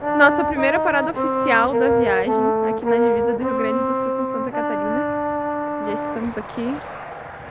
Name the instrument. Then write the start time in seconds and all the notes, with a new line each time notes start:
trombone
0.00 D4
0.56 D#4
1.14 C4
1.70 A#3
2.25 A3
2.82 A#3
3.42 C4
4.51 D4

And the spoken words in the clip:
Nossa primeira parada oficial da viagem, aqui na divisa do Rio Grande do Sul com Santa Catarina. Já estamos aqui